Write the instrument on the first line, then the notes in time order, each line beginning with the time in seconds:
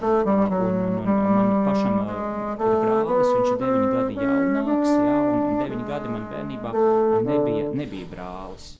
bassoon
0.00 A3
0.24 G3
0.48 F#3
1.04 G3
2.05 G#3
2.57 A3
3.05 B3
3.59 C4
4.15 C#4
4.64 D4
5.68 G#3
6.71 A3
7.22 D3